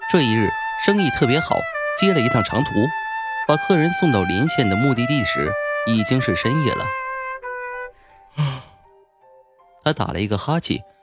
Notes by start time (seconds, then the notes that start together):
0.00 A5
0.97 G5
1.21 F5
1.49 E5
1.73 D5
1.97 E5
2.49 A5
3.47 G5
4.46 F5
4.96 E5
5.45 D5
5.98 E5
6.18 D5
6.43 C5
7.42 B4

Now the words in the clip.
这一日生意特别好，接了一趟长途，把客人送到临县的目的地时，已经是深夜了。他打了一个哈欠，